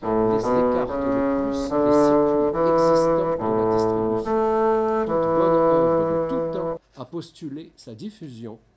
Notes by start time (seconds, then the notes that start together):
0.02 A2
0.42 B2
0.87 C#3
1.69 D3
2.52 E3
3.38 A2
4.24 A3
5.06 E3